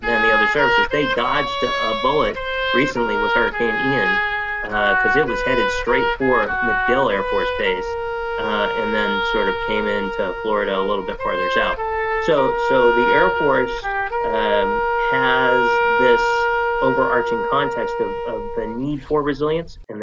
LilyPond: \new Staff \with { instrumentName = "oboe" } { \time 4/4 \tempo 4 = 102 gis'4 ais'8 c''8 cis''2 | c''4 ais'4 gis'2 | fis'4 b'4 ais'8 gis'8 fis'4 | b'4 ais'2.~ |
ais'2. c''4 | a'4 ais'2~ ais'8 g'8 | ais'1~ | ais'1 | }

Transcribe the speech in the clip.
than the other services. They dodged a bullet recently with Hurricane Ian because uh, it was headed straight for MacDill Air Force Base, uh, and then sort of came into Florida a little bit farther south. So, so the Air Force um, has this overarching context of, of the need for resilience and